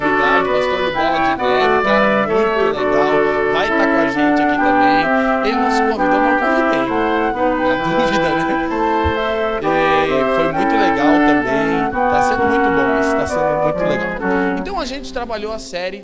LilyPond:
<<
  \new Staff \with { instrumentName = "flute" } { \time 4/4 \tempo 4 = 131 d''2 g''4 fis''4 | e''2 d''2 | e''4 fis''4 g''4 e''4 | fis''4 g''4 e''4 fis''4~ |
fis''8 g''2~ g''8 a''4 | e''4 g''4 e''4 g''4 | fis''4 e''8 fis''8 g''4 fis''4 | e''4 d''4. cis''16 b'16 a'4 | }
  \new Staff \with { instrumentName = "oboe" } { \time 4/4 a'4 b'4. cis''8 d''4~ | d''4 cis''4 a'2~ | a'2 g'2 | a'4 g'2 c''4 |
b'2. c''4~ | c''4 d''4 c''4 a'4~ | a'2 fis'2~ | fis'2 gis'4 fis'4 | }
  \new Staff \with { instrumentName = "clarinet" } { \time 4/4 fis'2 e'4 fis'4 | b'4 a'8 g'8 fis'2 | e'4 d'2 c'4~ | c'4 d'4 e'2 |
dis'4 e'2. | a'4 g'2 e'4 | d'4 cis'4 b4 cis'4~ | cis'4 b4 gis4 cis'4 | }
  \new Staff \with { instrumentName = "bassoon" } { \time 4/4 d'8 cis'8 b4 e'4 b8 a8 | g4 a4 d2 | cis'4 d'4 b4 c'4 | a4 b4 c'4 a4 |
b4 e2 a4~ | a4 b4 c'4 cis'4 | d'4 a4 b4 ais4~ | ais4 b4 f4 fis4 | }
>>